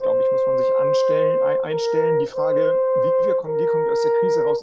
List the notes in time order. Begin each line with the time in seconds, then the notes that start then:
0.00 C5
1.69 A#4
2.33 C5
3.45 A#4